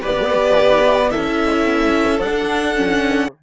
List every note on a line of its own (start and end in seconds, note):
0.00 1.14 B3
0.00 1.09 G4
0.00 1.09 B4
0.00 1.10 D5
1.10 2.19 C#4
1.10 2.20 E4
1.10 3.28 A4
1.10 2.19 E5
2.19 3.28 D4
2.19 2.75 D4
2.19 3.28 F#5
2.75 3.28 C#4